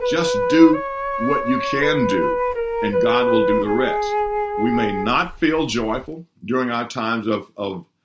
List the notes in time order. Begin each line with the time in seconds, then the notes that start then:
0.00 B4
0.73 C#5
1.81 B4
2.54 A#4
2.91 B4
3.65 G#4